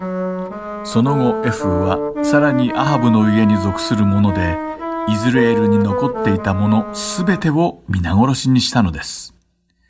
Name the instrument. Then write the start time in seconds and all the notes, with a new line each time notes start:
bassoon
0.00 F#3
0.49 G#3
1.04 A3
1.58 D3
2.14 D4
2.66 D#4
3.18 E4
4.25 D#4
4.78 E4
5.33 A#3
5.86 B3
6.13 A3
6.36 G#3